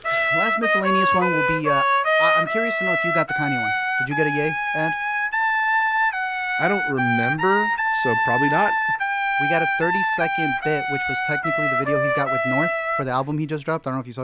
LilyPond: \new Staff \with { instrumentName = "trumpet" } { \time 4/4 \tempo 4 = 147 e''4. dis''8 cis''4 b'4 | cis''4 dis''4 e''2 | fis''2 gis''2~ | gis''4 a''2 fis''4~ |
fis''4 g''4 ais''4 a''4~ | a''2 g''2 | a''4 g''4 fis''2 | e''4 d''4 e''2 | }